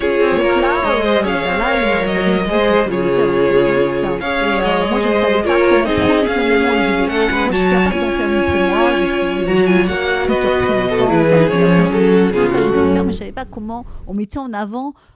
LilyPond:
<<
  \new Staff \with { instrumentName = "violin" } { \time 4/4 \tempo 4 = 146 cis''2 dis''4 f''4~ | f''4 dis''2 cis''4~ | cis''2~ cis''16 f''4 dis''8.~ | dis''4~ dis''16 cis''4 dis''4 f''8.~ |
f''4~ f''16 fis''4 a''4 gis''8.~ | gis''2. ais''8 gis''8 | fis''4 dis''2 b'4 | cis''4 a'4 gis'8 fis'4. | }
  \new Staff \with { instrumentName = "violin" } { \time 4/4 gis'4 ais'8 cis''4 c''8 cis''4~ | cis''2 c''4 gis'4~ | gis'2~ gis'16 cis''4.~ cis''16~ | cis''16 c''4 ais'4 gis'4.~ gis'16~ |
gis'4~ gis'16 a'8 b'8 cis''4.~ cis''16~ | cis''1~ | cis''4 b'4. a'8 gis'4~ | gis'4. fis'8 f'4 cis'4 | }
  \new Staff \with { instrumentName = "viola" } { \time 4/4 f'2 gis'2 | ais'2 gis'4 f'4~ | f'2~ f'16 gis'4.~ gis'16~ | gis'4~ gis'16 f'4 dis'4 cis'8.~ |
cis'2~ cis'16 fis'4 f'8.~ | f'2. fis'8 f'8 | fis'2. e'8 dis'8 | cis'2 b8 a4. | }
  \new Staff \with { instrumentName = "cello" } { \time 4/4 cis'8 c'8 ais4 gis4 cis'8 c'8 | ais8 gis8 fis4 gis4 cis4~ | cis2~ cis16 cis'4 gis8.~ | gis4~ gis16 ais4 c'4 cis'8.~ |
cis'4~ cis'16 a8 gis8 fis4 cis'8.~ | cis'2. fis4 | ais4 b4 b,4 e4 | f4 fis4 cis4 fis,4 | }
>>